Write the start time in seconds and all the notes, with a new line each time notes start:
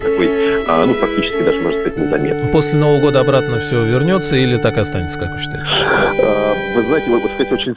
0.00 A3 C#4 A4 E5
0.65 G#3 B3 B4
0.99 E4
1.29 A3 C#4 A4
1.96 D3 D4 F#5
5.67 G3 B4 G5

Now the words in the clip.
такой, а, ну, практически даже, можно сказать, незаметной. После Нового года обратно все вернется или так останется, как вы считаете? Вы знаете, сказать очень